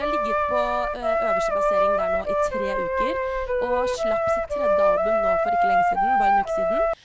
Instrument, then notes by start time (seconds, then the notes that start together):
flute
0.00 D5
1.01 E5
1.50 D5
1.98 E5
2.25 D5
2.50 C5
3.47 B4
3.96 E5
4.49 D5
4.97 E5
5.45 F5
5.95 G5
6.45 E5